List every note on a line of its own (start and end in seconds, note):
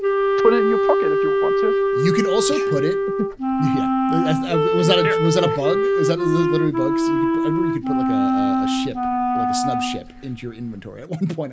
0.00 3.33 G4
3.38 4.48 C4
4.48 5.60 A4
5.60 6.15 G4
6.15 6.70 F4
6.70 7.80 E4
7.80 8.91 C4
8.91 10.02 B3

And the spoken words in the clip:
put it in your pocket if you want to. You can also put it. Yeah, was that Here. a was that a bug? Is that, is that literally a bug? So you could. put- I remember you could put like a, a a ship, like a snub ship, into your inventory at one point.